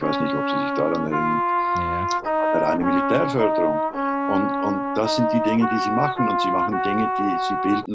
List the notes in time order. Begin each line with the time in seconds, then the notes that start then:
0.01 C#4
1.11 F4
2.24 D#4
2.83 C#4
3.37 D#4
3.93 C#4
5.03 D#4
5.60 F#4
6.16 F4
6.71 F#4